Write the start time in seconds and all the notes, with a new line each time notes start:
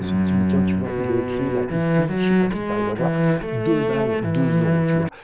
0.00 F#2
0.84 B2
1.69 E3
2.08 F#3
2.53 G#3
2.98 E3
3.41 A3
4.23 E3